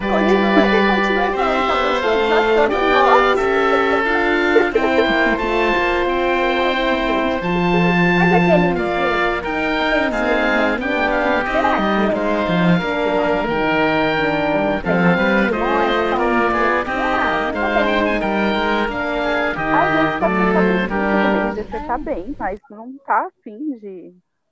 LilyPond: <<
  \new Staff \with { instrumentName = "oboe" } { \time 4/4 \tempo 4 = 89 d''2 e''4 f''4 | g''8 f''8 e''4 f''4 g''4 | a''4 g''2 a''4~ | a''4 f''4 g''4 f''4 |
g''8 f''8 dis''4 f''2 | g''2 f''4 dis''4 | d''4 dis''4 f''8 g''16 gis''16 g''4 | f''4 dis''4 d''8 c''8 ais'4 | }
  \new Staff \with { instrumentName = "oboe" } { \time 4/4 b'2 c''2 | d''4 a'2 c''4~ | c''1~ | c''4 d''4 ais'4 gis'4 |
g'2 c''4 ais'4~ | ais'2 a'8 b'8 c''4 | ais'8 gis'8 g'4 c''4 ais'4~ | ais'8 gis'8 g'4 a'4 g'4 | }
  \new Staff \with { instrumentName = "horn" } { \time 4/4 g'2. a'4 | g'2 f'4 e'4 | f'2 e'4 f'4~ | f'2 dis'2 |
d'4 dis'2 d'4 | dis'4 d'4 c'4 f'4~ | f'4 dis'2. | d'4 dis'4 a4 d'4 | }
  \new Staff \with { instrumentName = "cello" } { \time 4/4 g2 c'8 b8 a4 | b4 cis'4 d'4 c'8 ais8 | a8 ais8 c'2 f4~ | f4 ais4 dis'4 c'4 |
b4 c'8 g8 gis8 f8 ais4 | dis2 f8 g8 a4 | ais8 b8 c'8 ais8 gis4 g8 gis8 | ais4 dis4 fis4 g4 | }
>>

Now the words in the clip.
Continuei, continuei falando com a pessoa, desatando nós. Achei ótimo, gente. Poxa, Mas aqueles dias, aqueles dias ruins, assim, será que é tipo autoestima ruim? Ou não tem autoestima? Ou é só um dia que, ah, não tô bem. Às vezes pode ser só preguiça também, às vezes é. você tá é. bem, mas não tá afim de,